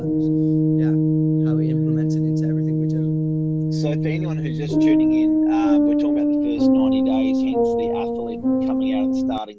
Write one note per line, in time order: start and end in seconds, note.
0.00 4.69 D#3
4.72 5.62 D#4
5.62 6.56 D4
6.58 7.52 C4
7.52 8.42 A#3
8.42 9.36 C4